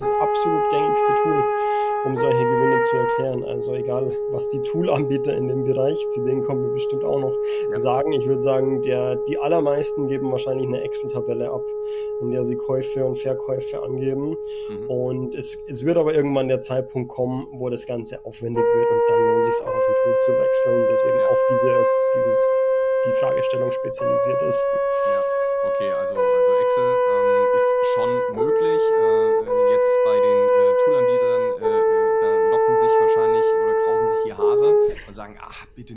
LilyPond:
\new Staff \with { instrumentName = "horn" } { \time 4/4 \tempo 4 = 55 gis'2 ais'4 gis'4~ | gis'1~ | gis'1~ | gis'1~ |
gis'4 ais'4 c''2~ | c''2 cis''2 | b'2 a'4 b'4~ | b'4 a'2~ a'8 gis'8 | }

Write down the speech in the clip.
das absolut gängigste Tool, um solche Gewinne zu erklären. Also egal, was die Toolanbieter in dem Bereich, zu denen kommen wir bestimmt auch noch, ja. sagen. Ich würde sagen, der, die allermeisten geben wahrscheinlich eine Excel-Tabelle ab, in der sie Käufe und Verkäufe angeben. Mhm. Und es, es wird aber irgendwann der Zeitpunkt kommen, wo das Ganze aufwendig wird und dann lohnt sich auch auf ein Tool zu wechseln, das eben ja. Auf diese, dieses, die Fragestellung spezialisiert ist. Ja. Okay, also, also Excel ähm, ist schon möglich. Äh, äh, jetzt bei den äh, Toolanbietern, äh, äh, da locken sich wahrscheinlich oder krausen sich die Haare und sagen, ach, bitte